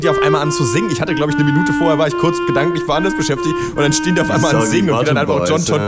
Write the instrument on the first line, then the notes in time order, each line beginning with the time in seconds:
clarinet
0.01 G4
0.40 F4
1.03 D#4
1.25 D4
2.07 F4
2.90 D#4
3.33 F4
3.72 D#4